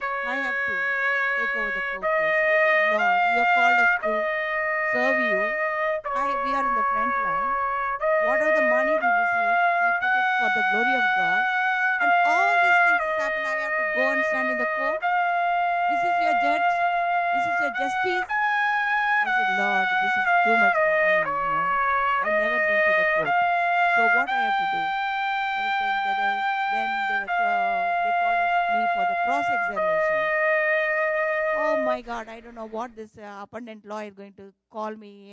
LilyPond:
\new Staff \with { instrumentName = "trumpet" } { \time 4/4 \tempo 4 = 60 cis''2 dis''4 f''4 | dis''2 cis''2 | dis''4 f''4 fis''2 | f''4 dis''2 f''4~ |
f''4.~ f''16 fis''8 gis''4 fis''8.~ | fis''16 f''8 dis''8 cis''4 dis''4 f''8.~ | f''16 g''2. f''8.~ | f''4.~ f''16 dis''2~ dis''16 | }